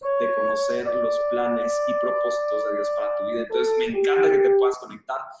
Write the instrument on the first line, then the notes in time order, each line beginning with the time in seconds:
horn
0.01 C#5
0.84 D5
3.50 A4
3.93 G4